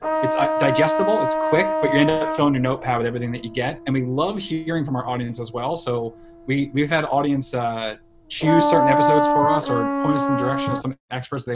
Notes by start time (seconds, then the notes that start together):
0.03 D#4
2.41 E4
8.42 D4
9.62 C#4